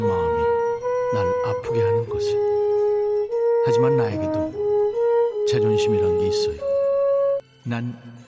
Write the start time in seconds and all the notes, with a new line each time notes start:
0.00 A#4
0.81 B4
1.65 A#4
2.07 G#4
3.29 A#4
4.10 D#4
4.53 G#4
4.92 A#4
5.31 G#4
6.58 C#5